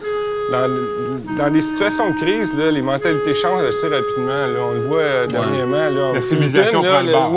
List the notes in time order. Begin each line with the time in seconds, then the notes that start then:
0.00 G#4
1.24 D#4
2.97 G#4
5.37 F#4